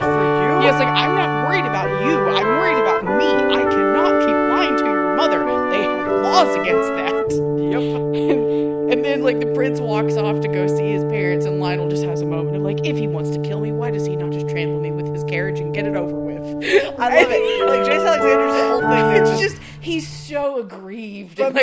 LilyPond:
<<
  \new Staff \with { instrumentName = "trumpet" } { \time 4/4 \tempo 4 = 99 d''1 | c''4 b'4 a'2~ | a'4 d''4 e''2 | fis''1~ |
fis''1~ | fis''1~ | fis''1~ | fis''4 e''2 fis''4 | }
  \new Staff \with { instrumentName = "horn" } { \time 4/4 a'2. b'4 | a'4 g'2 fis'4~ | fis'2 b'4 a'4~ | a'1~ |
a'1~ | a'1~ | a'1 | b'2 a'2 | }
  \new Staff \with { instrumentName = "trombone" } { \time 4/4 fis'2. g'4 | e'4 d'2.~ | d'2. cis'4 | d'1~ |
d'1~ | d'1~ | d'1~ | d'2 cis'4 a4 | }
  \new Staff \with { instrumentName = "tuba" } { \time 4/4 d2. g4 | a4 b8 c'8 d'2~ | d'4 b4 g4 a4 | d1~ |
d1~ | d1~ | d2 d'4. cis'8 | b8 a8 g4 a4 d4 | }
>>